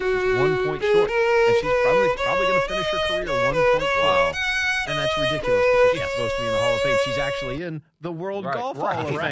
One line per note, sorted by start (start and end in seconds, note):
0.00 0.79 F#4
0.80 1.07 G#4
1.08 1.62 A#4
1.62 2.16 B4
2.17 2.68 C#5
2.68 3.22 D#5
3.26 3.52 C#5
3.52 3.79 B4
3.79 4.32 C#5
4.32 4.86 F#5
4.86 5.41 D#5
5.43 5.95 B4
5.95 7.57 C#5